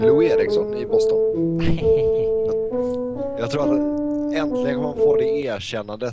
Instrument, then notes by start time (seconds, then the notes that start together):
tuba
0.00 A3
0.45 G#3
0.89 A3
1.33 E3
1.80 A3
2.70 B3
3.15 C#4
3.62 D4
4.50 B3
4.96 A3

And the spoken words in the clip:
Lou Eriksson i Boston. jag, jag tror att äntligen kommer han få det erkännande